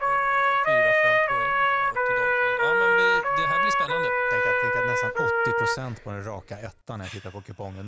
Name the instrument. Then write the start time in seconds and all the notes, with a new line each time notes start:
trumpet
0.00 C#5
0.65 D#5
1.27 C#5
1.95 B4
2.58 A#4
3.23 C#5
3.88 B4
5.15 A#4